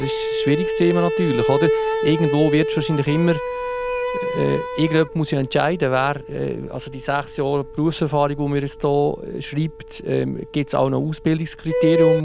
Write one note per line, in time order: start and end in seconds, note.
0.00 3.05 A4
3.06 5.07 B4
5.07 11.68 A4
11.69 12.20 B4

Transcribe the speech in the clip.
ist ein schwieriges Thema natürlich, oder? Irgendwo wird es wahrscheinlich immer äh, irgendjemand muss ja entscheiden, wer, äh, also die sechs Jahre Berufserfahrung, die man jetzt hier äh, schreibt, äh, gibt es auch noch Ausbildungskriterien, die man